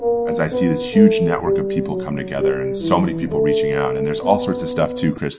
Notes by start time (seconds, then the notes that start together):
0.00 A#3
0.51 B3
0.92 A3
1.44 G3
1.89 F#3
2.39 G3
2.80 E3
3.29 A3
4.21 B3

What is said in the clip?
as I see this huge network of people come together and so many people reaching out. And there's all sorts of stuff too, Chris.